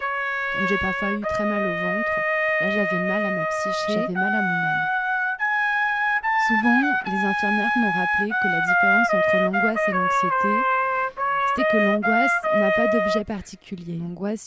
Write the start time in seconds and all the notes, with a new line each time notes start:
0.00 C#5
1.22 D#5
4.14 F#5
5.38 G#5
6.22 A5
6.63 G#5
6.82 F#5
7.04 G#5
8.29 F#5
8.67 F5
9.08 D#5
9.52 F5
9.74 D#5
9.92 C#5
10.30 C5
11.16 C#5
11.57 D#5
12.02 F5
12.43 D#5